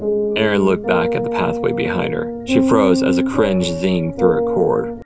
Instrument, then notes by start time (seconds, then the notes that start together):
tuba
0.00 G#3
0.83 A#3
2.48 C4
3.33 C#4
4.17 A#3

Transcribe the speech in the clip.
Erin looked back at the pathway behind her. She froze as a cringe zinged through her cord.